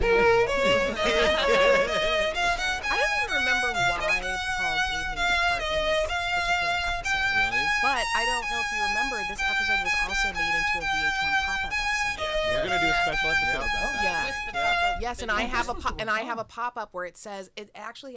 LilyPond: \new Staff \with { instrumentName = "violin" } { \time 4/4 \tempo 4 = 128 ais'4 cis''4 dis''4 cis''4 | dis''4 f''8 fis''8 gis''4 fis''4 | f''8 dis''16 gis''16 fis''2 f''4 | dis''4 f''2 g''4 |
gis''4 ais''4 gis''2 | g''4 gis''8 g''8 gis''4 g''4~ | g''4 gis''4 dis''4 f''4 | g''4 gis''2 f''4 | }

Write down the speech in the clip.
There you go. I don't even remember why Paul gave me the part in this particular episode. Really? But I don't know if you remember, this episode was also made into a VH1 pop-up episode. Yes, we're Yes. gonna do a Yes. special episode Yep. about Oh. that. Yeah. I With the yeah. pop-up. Yes, and video. I have a this po- and I have a pop-up where it says it actually